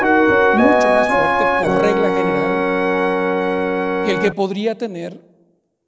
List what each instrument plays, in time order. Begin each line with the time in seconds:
0.00 tuba D#4, trombone F#4, horn A#4, trumpet F#5
0.29 tuba C#4
0.57 tuba B3, horn D#5, trumpet G#5
1.08 tuba C#4, trombone F4, horn C#5
1.63 tuba F#3, trombone C#4, horn A#4, trumpet F#5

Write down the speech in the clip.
mucho más fuerte por regla general que el que podría tener